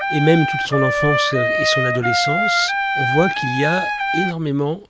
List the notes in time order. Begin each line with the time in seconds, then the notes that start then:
0.00 G5
0.71 D5
1.32 D#5
2.02 F5
2.68 G5
3.34 G#5
3.98 G5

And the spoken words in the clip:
et même toute son enfance et son adolescence, on voit qu'il y a énormément